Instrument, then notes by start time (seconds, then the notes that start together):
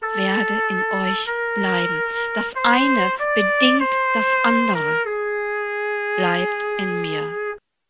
trumpet
0.01 A4
1.26 A#4
2.55 C5
3.18 D5
3.80 C5
4.75 A#4
5.05 G#4